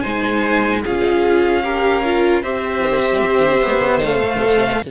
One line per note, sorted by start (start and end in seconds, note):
0.00 0.84 G#3
0.00 0.83 D#4
0.00 0.82 C5
0.00 0.80 G#5
0.82 2.43 C#4
0.82 1.63 F4
0.82 1.62 G#4
0.82 2.42 F5
1.63 2.03 G4
1.63 2.42 A#4
2.04 2.43 F4
2.42 3.61 C4
2.42 4.03 G4
2.42 4.82 C5
2.42 4.02 E5
3.61 4.01 B3
4.02 4.82 A3
4.02 4.82 A4
4.02 4.82 F5